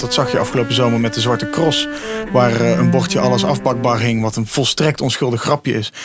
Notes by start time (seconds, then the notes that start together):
0.00 B3
0.48 C#4
1.01 D4
2.01 A3
2.29 G3
2.58 F3
3.06 G3
3.58 C3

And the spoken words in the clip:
Dat zag je afgelopen zomer met de Zwarte Cross, waar eh, een bordje alles afbakbaar hing, wat een volstrekt onschuldig grapje is.